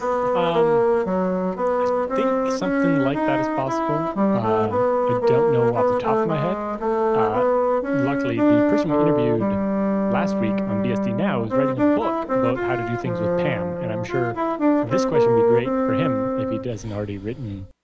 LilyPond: \new Staff \with { instrumentName = "bassoon" } { \time 4/4 \tempo 4 = 115 b4 ais4 fis4 b4 | c'4 cis'4 dis'4 e'4 | g8 a8 b4 ais4 b8 a8 | gis4 a4 b4 cis'4 |
d'4 d4 g2~ | g2 c'8 d'8 e'8 c'8 | f'4 f2 f'8 e'8 | d'8 c'8 ais4 c'2 | }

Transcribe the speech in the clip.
I think something like that is possible. Uh, I don't know off the top of my head. Uh, luckily, the person we interviewed last week on BSD Now is writing a book about how to do things with PAM, and I'm sure this question would be great for him if he hasn't already written